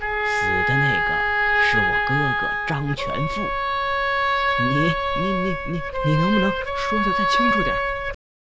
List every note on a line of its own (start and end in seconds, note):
0.00 2.96 G#4
2.98 5.93 C#5
5.93 6.65 C5
6.65 8.13 C#5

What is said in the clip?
死的那个是我哥哥张全富。你你你你你能不能说的再清楚点